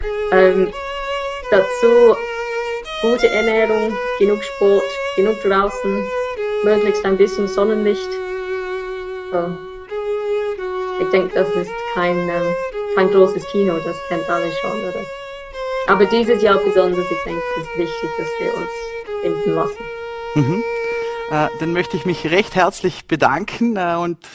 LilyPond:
\new Staff \with { instrumentName = "violin" } { \time 4/4 \tempo 4 = 85 gis'4 cis''4 b'4 ais'4 | dis''8 f''8 ais'8 b'8 cis''2 | b'4 gis'4 fis'2~ | fis'2 gis'4 fis'4 |
gis'8 ais'8 c''4 gis'4 cis''4~ | cis''2 c''8 ais'8 gis'4 | cis''8 b'8 ais'2 gis'4 | ais'1 | }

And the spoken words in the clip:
Ähm, dazu gute Ernährung, genug Sport, genug draußen, möglichst ein bisschen Sonnenlicht. So. Ich denke, das ist kein, ähm, kein großes Kino, das kennt alle schon, oder? Aber dieses Jahr besonders, ich denke, es ist wichtig, dass wir uns impfen lassen. Mhm. Äh, dann möchte ich mich recht herzlich bedanken äh, und